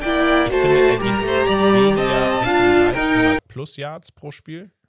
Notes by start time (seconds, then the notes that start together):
0.00 A#3 E4 D5 G5
0.48 A3 F#4 C5 A5
0.97 G3 G4 A#4 A#5
1.21 A3
1.27 C5
1.47 G3 D5
1.96 C4 D#5 A5
2.43 D4 F4 F5
2.92 D#4 A#4 G5